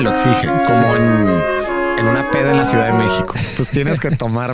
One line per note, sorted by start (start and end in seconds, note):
0.00 0.42 C4
0.00 0.41 D#4
0.00 0.44 D#5
0.00 0.44 F#5
0.42 0.83 C#4
0.42 0.64 F4
0.42 1.25 C#5
0.42 0.85 F5
0.64 0.84 F#4
0.85 1.67 G#3
0.85 1.04 G#4
0.85 1.66 D#5
1.04 1.24 D#4
1.24 1.43 G#4
1.24 1.62 C5
1.43 1.63 F#4
1.62 2.03 C#3
1.62 2.23 F4
1.62 2.43 G#4
1.62 2.45 C#5
2.03 2.23 C#4
2.23 2.45 B3
2.23 2.43 D#4
2.43 2.65 A#3
2.43 2.84 C#4
2.43 2.64 C#5
2.43 3.06 F#5
2.64 2.85 G#3
2.64 2.85 B4
2.86 3.29 F#3
2.86 3.27 F#4
2.86 3.26 A#4
3.06 3.27 E5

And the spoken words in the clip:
lo exige, como Sí. en, en una peda en la Ciudad de México. Pues tienes que tomar